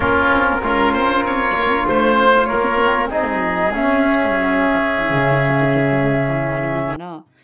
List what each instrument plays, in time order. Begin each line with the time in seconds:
0.00 double bass A#3, trombone C#4, oboe F4, flute A#4
0.32 double bass C4
0.61 double bass C#4, trombone F4, oboe A#4
0.93 oboe C5
1.22 double bass C4, oboe C#5
1.55 double bass A#3
1.87 double bass A3, flute C5, oboe C5
2.45 double bass A#3, oboe A#4, flute C#5
3.10 double bass C4, trombone D#4, oboe G#4, flute D#5
3.72 double bass C#4, trombone C#4, flute E5
5.10 double bass C#3